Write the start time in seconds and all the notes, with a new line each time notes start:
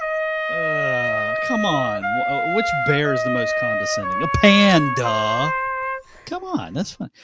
0.00 D#5
2.02 F5
3.03 D#5
4.02 C#5
5.03 C5